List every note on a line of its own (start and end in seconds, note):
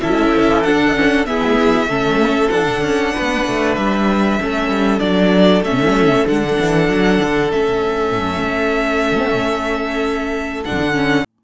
0.00 0.64 C#4
0.00 0.63 E4
0.00 1.27 A4
0.00 0.62 E5
0.63 1.26 D4
0.63 0.93 D4
0.63 1.25 F#5
0.93 1.25 C#4
1.25 1.88 B3
1.25 1.86 E4
1.25 1.89 G#4
1.25 2.49 E5
1.86 2.49 A3
1.86 2.51 C#4
1.86 3.13 A4
2.49 2.81 D4
2.49 4.39 D4
2.49 3.74 F#5
2.81 3.12 C#4
3.13 3.47 B3
3.13 4.38 B4
3.47 3.77 A3
3.75 4.39 G3
3.75 4.99 E5
4.39 4.68 A3
4.39 5.00 C#4
4.39 11.25 A4
4.68 4.99 G3
4.99 5.62 F#3
4.99 5.62 D4
4.99 5.61 D5
5.62 6.24 A3
5.62 6.26 C#4
5.62 6.27 E5
6.26 6.58 D3
6.26 7.51 D4
6.26 7.51 F#5
6.59 6.88 E3
6.88 7.20 F#3
7.23 7.52 D3
7.51 10.65 A3
7.51 10.64 C#4
7.51 10.63 E5
10.64 11.25 D3
10.64 10.94 D4
10.64 11.25 F#5
10.94 11.25 C#4